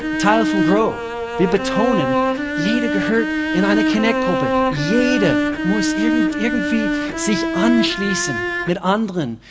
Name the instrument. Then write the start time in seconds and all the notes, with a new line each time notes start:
cello
0.00 D#4
0.77 A#3
1.56 C4
2.35 D4
3.15 D#4
3.95 C4
4.75 D4
5.56 D#4
6.30 D4
7.12 E4
7.89 F4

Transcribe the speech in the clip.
Teil von Grow, wir betonen, jeder gehört in eine Connect-Gruppe. Jeder muss irgendwie sich anschließen mit anderen.